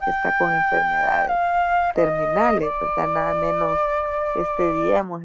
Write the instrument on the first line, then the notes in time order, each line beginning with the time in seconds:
flute
0.00 G5
1.28 F5
1.95 D#5
2.60 D5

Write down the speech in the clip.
que está con enfermedades terminales, ¿verdad? Nada menos este día hemos